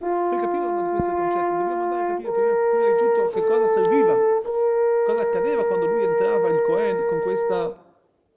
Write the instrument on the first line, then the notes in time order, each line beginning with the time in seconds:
horn
0.01 F4
2.24 A#4
3.33 A4
4.44 A#4